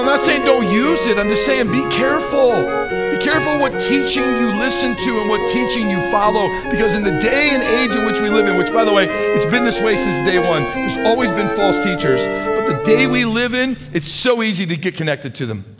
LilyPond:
<<
  \new Staff \with { instrumentName = "trumpet" } { \time 4/4 \tempo 4 = 145 cis''2 dis''2 | cis''2 fis''2 | gis''4 fis''4 gis''2 | ais''2 gis''4 ais''4 |
gis''4 fis''4 gis''4 fis''4 | f''4 dis''2 f''8 g''8 | gis''4 g''2 a''8 g''8 | f''4 e''2 d''4 | }
  \new Staff \with { instrumentName = "viola" } { \time 4/4 gis'4 ais'8 cis''4. c''4 | gis'2 fis'8 gis'8 ais'4 | cis''8. b'16 ais'4 dis''4 cis''4~ | cis''1~ |
cis''8 b'8 ais'4 c''8 d''8 dis''4 | ais'2 c''4 gis'8 ais'8 | c''4 cis''4 c''8 ais'8 a'4~ | a'4 ais'4 a'2 | }
  \new Staff \with { instrumentName = "horn" } { \time 4/4 f'2 ais'4 gis'8 fis'8 | f'4. dis'8 cis'4 fis'4~ | fis'8 f'8 fis'2 f'4 | fis'2 f'4 fis'4 |
gis'4 fis'8 f'8 dis'4 gis'4~ | gis'4 g'4 gis'4 f'4~ | f'2 e'2 | f'8 d'2 cis'8 f'4 | }
  \new Staff \with { instrumentName = "tuba" } { \time 4/4 cis'8 c'8 ais8 gis8 fis4 gis4 | cis4 cis'8 b8 ais4 fis4 | cis4 fis4 b4 cis'4 | fis8 gis8 ais8 b8 cis'4 fis4 |
cis'4 dis'8 cis'8 c'8 ais8 c'4 | d'4 dis'4 gis4 cis'4 | c'4 ais4 c'4 cis'4 | d'4 g4 a4 d4 | }
>>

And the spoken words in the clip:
I'm not saying don't use it, I'm just saying be careful. Be careful what teaching you listen to and what teaching you follow, because in the day and age in which we live in, which by the way, it's been this way since day one, there's always been false teachers, but the day we live in, it's so easy to get connected to them.